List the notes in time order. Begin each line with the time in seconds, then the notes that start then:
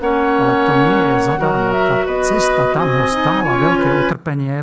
0.00 A#3 C#4 C#5 F#5
1.37 F#3 F#4 A#4
1.71 E5
2.05 B3 B4 D#5
2.75 C4 D#5 G#5
3.11 D#4
3.43 C#4 F4 C#5
3.78 B4